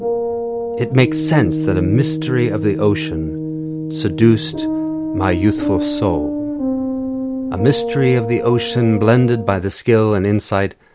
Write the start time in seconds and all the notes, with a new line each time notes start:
0.00 A#3
0.95 D#3
4.54 D#4
5.58 D4
6.58 C4
7.56 A#3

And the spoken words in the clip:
It makes sense that a mystery of the ocean seduced my youthful soul. A mystery of the ocean blended by the skill and insight